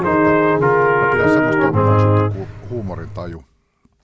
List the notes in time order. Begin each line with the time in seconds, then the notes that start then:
0.00 D#3 D#4 G#4 C5
0.57 C#3 F4 A#4
1.17 D#3 D#4
1.46 G4
1.57 C#4
1.72 G#2 C4 D#4 G#4